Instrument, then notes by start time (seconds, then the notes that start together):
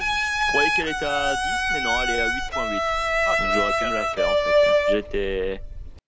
violin
0.00 G#5
0.86 F#5
2.51 E5
4.17 D5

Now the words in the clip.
Je, croyais qu'elle était à 10, mais non, elle est à 8.8. Ah, Donc j'aurais pu me la faire, en fait. J'étais,